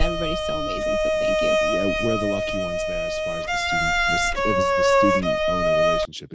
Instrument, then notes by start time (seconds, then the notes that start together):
violin
0.00 D#5
3.47 F5
4.35 C#5
5.22 D#5